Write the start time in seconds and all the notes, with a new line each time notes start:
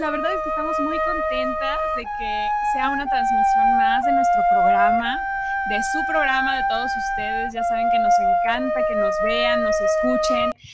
0.00 D#5
2.03 G#5
3.04 G5
4.02 F5
5.02 G5
7.55 F5
8.54 D#5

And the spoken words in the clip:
La verdad es que estamos muy contentas de que sea una transmisión más de nuestro programa de su programa, de todos ustedes. Ya saben que nos encanta que nos vean, nos escuchen.